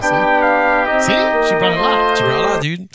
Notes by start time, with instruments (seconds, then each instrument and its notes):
0.00 bassoon B3, trombone D4, oboe G4, trumpet G5
0.41 trumpet F5
0.85 bassoon C4, trombone D#4, trumpet D#5
1.31 bassoon A#3
1.74 bassoon A3, trombone F4, oboe C5
2.20 trombone G4